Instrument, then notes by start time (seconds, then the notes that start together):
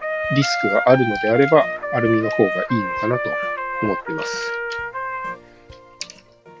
trumpet
0.00 D#5
0.41 F5
0.88 G5
1.33 F5
1.55 D#5
1.81 D5
2.22 D#5
2.68 C5
3.12 D5
3.56 C5
4.05 A#4
4.93 C5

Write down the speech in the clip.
リスクがあるのであれば、アルミの方がいいのかなと思ってます。